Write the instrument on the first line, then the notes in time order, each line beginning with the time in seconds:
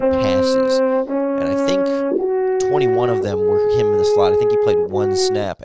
horn
0.00 C4
1.07 C#4
2.18 F#4
3.28 G#4
4.89 F#4